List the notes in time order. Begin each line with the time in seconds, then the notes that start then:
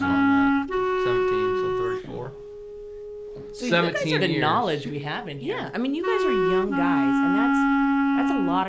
0.00 C#4
0.68 F#4
2.00 G#4
6.00 F#4
6.68 C#4